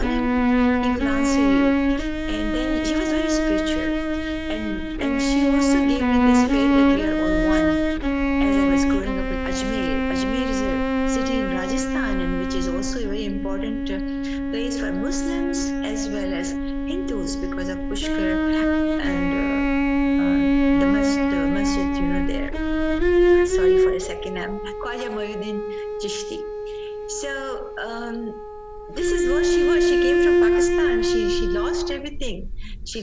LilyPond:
\new Staff \with { instrumentName = "viola" } { \time 4/4 \tempo 4 = 60 b4 cis'4 dis'2~ | dis'4 cis'4 b8 cis'8 dis'4 | cis'4 c'2.~ | c'4 cis'2.~ |
cis'2 dis'4 cis'4~ | cis'2~ cis'8 dis'8 f'8 fis'8 | gis'1~ | gis'4 f'2. | }